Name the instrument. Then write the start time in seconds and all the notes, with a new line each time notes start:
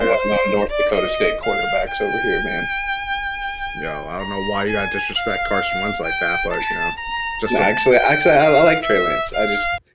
violin
0.00 C5
0.68 D5
0.93 D#5
1.42 F5
1.86 G5
4.18 A#5
4.67 G#5
5.15 F5
6.03 G5
6.50 A5
6.96 A#5
7.45 A5
7.91 G5
8.38 F5
8.81 E5
9.33 F5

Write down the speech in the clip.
I North Dakota State quarterbacks over here, man. Yo, I don't know why you got to disrespect Carson Wentz like that, but you know, just no, actually, actually, I, I, like Trey Lance. I just